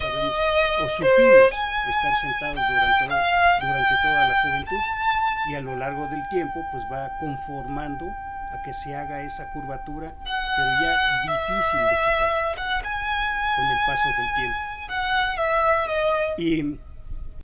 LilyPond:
\new Staff \with { instrumentName = "violin" } { \time 4/4 \tempo 4 = 117 dis''2 c''4 gis''4~ | gis''4 g''4 f''4 g''4~ | g''4 a''2 g''4~ | g''1~ |
g''1 | fis''2 e''2~ | e''8 fis''8 gis''2.~ | gis''4 fis''4 e''4 dis''4 | }